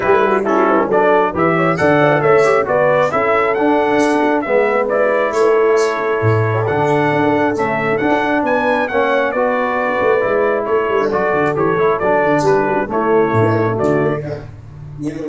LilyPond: <<
  \new Staff \with { instrumentName = "trumpet" } { \time 4/4 \tempo 4 = 135 b'4 a'4 d''4 e''4 | fis''4 e''4 d''4 e''4 | fis''2 e''4 d''4 | cis''2. fis''4~ |
fis''4 e''4 fis''4 gis''4 | fis''4 d''2. | cis''4 d''4 cis''4 d''4 | b'4 cis''2 d''4 | }
  \new Staff \with { instrumentName = "horn" } { \time 4/4 g'8 fis'8 e'4 a'4 b'8 cis''8 | d''4 cis''4 b'4 a'4~ | a'2 b'2 | a'1~ |
a'2. b'4 | cis''4 b'2. | a'1 | g'8 fis'8 e'2 fis'4 | }
  \new Staff \with { instrumentName = "trombone" } { \time 4/4 e'4 cis'4 d'4 g'4 | a'4. g'8 fis'4 e'4 | d'2 b4 e'4~ | e'2. d'4~ |
d'4 a4 d'2 | cis'4 fis'2 e'4~ | e'4 fis'4 g'8 e'8 d'4~ | d'4 a2. | }
  \new Staff \with { instrumentName = "tuba" } { \time 4/4 g2 fis4 e4 | d4 a4 b4 cis'4 | d'2 gis2 | a2 a,4 d4 |
d'4 cis'4 d'4 b4 | ais4 b4. a8 gis4 | a8 g8 fis8 d8 e8 a8 fis8 d8 | g4 a4 a,4 d4 | }
>>